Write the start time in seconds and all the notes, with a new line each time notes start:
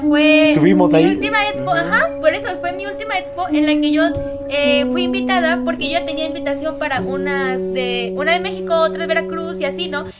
0.00 D4
1.19 C#4
3.48 D4
4.05 C#4
4.63 B3
5.80 C#4
6.97 F#3